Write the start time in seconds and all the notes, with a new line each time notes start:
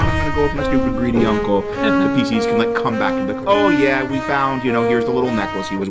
0.00 D#4
0.56 C4
1.17 G#3
1.74 C#4
2.32 A#3
2.90 C4
3.52 D4
4.09 D#4
4.67 A#3
5.24 D#4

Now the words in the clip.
And i'm gonna go with my stupid greedy uncle the pcs can like come back and be like oh yeah we found you know here's the little necklace he was